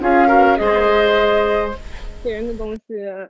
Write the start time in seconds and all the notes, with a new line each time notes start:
0.00 C#4 F4 G#4 F5
0.27 F#4 A#4
0.56 G#3 G#4 C5 D#5